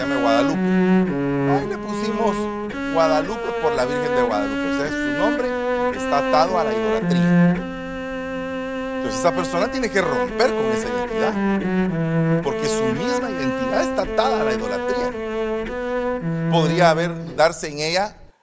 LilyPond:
\new Staff \with { instrumentName = "cello" } { \time 4/4 \tempo 4 = 111 cis'4 fis4 cis4 gis4~ | gis4 cis'4 ais4 b4 | cis'4 d'4 b4 c'4 | a4 f4 c'2~ |
c'2~ c'8 b8 a4 | b8 a8 g8 fis8 e4 a4 | b8 c'4. a4 b4 | a4 b4 e2 | }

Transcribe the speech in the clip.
llama Guadalupe. Ahí le pusimos Guadalupe por la Virgen de Guadalupe. O sea, su nombre está atado a la idolatría. Entonces esa persona tiene que romper con esa identidad. Porque su misma identidad está atada a la idolatría. Podría haber, darse en ella